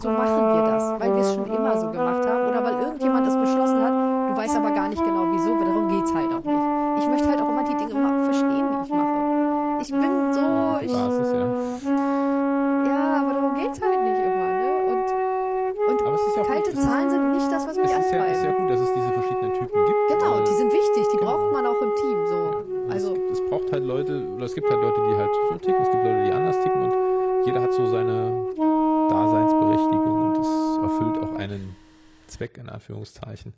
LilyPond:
\new Staff \with { instrumentName = "saxophone" } { \time 4/4 \tempo 4 = 61 a4 g8 a8 b4 c'4~ | c'8 d'8 e'4. d'4. | cis'4 d'4 cis'4 b4 | cis'2 fis'2 |
gis'4 cis'4 fis'2 | gis'2. fis'4~ | fis'4 gis'4 fis'2~ | fis'4 dis'2. | }